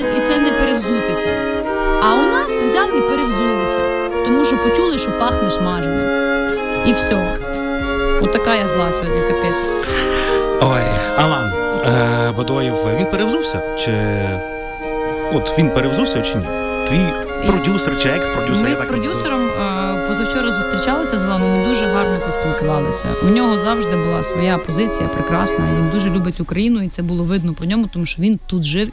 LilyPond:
<<
  \new Staff \with { instrumentName = "oboe" } { \time 4/4 \tempo 4 = 73 gis'4 dis''4 ais'4 dis''4~ | dis''4 cis''4 dis''4 f''4 | gis''4 f''4 dis''4 cis''4 | dis''4 f''2 g''4~ |
g''1 | gis''4 f''2 dis''4 | f''2 fis''4 f''8 dis''8~ | dis''2 cis''2 | }
  \new Staff \with { instrumentName = "violin" } { \time 4/4 dis'4 gis'4 g'4 a'8 ais'8 | c''4 ais'4 gis'2~ | gis'4. cis''8 c''4 ais'8. gis'16 | g'4 c''4 ais'2~ |
ais'2 dis''2~ | dis''4 cis''2 c''4 | cis''1~ | cis''4 c''4 gis'2 | }
  \new Staff \with { instrumentName = "horn" } { \time 4/4 b8 cis'8 dis'4. f'8 fis'4 | f'2 dis'4 cis'4 | dis'4 cis'8 gis'4 fis'8 f'4 | dis'2 d'4 dis'4~ |
dis'2 ais'2 | gis'1~ | gis'2 fis'8 gis'8 ais'4 | gis'4. fis'8 e'2 | }
  \new Staff \with { instrumentName = "bassoon" } { \time 4/4 gis8 ais8 c'8 cis'8 dis'8 cis'8 c'8 ais8 | a4 ais4 c'4 cis'4 | c'4 cis'4 gis4 ais4 | c'8 ais8 gis4 ais4 dis4~ |
dis2 dis'4 cis'4 | c'4 cis'2 gis4 | cis'4 c'4 ais4 gis8 fis8 | gis2 cis2 | }
>>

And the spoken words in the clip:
і це не перевзутися. А у нас взяли і перевзулися, тому що почули, що пахне смаженим. І все. От така я зла сьогодні, капець. Ой, Алан е, Бадоєв, він перевзувся? Чи от він перевзувся чи ні? Твій продюсер чи екс-продюсер? Ми з продюсером е, позавчора зустрічалися з Ілоном і дуже гарно поспілкувалися. У нього завжди була своя позиція прекрасна. Він дуже любить Україну, і це було видно по ньому, тому що він тут жив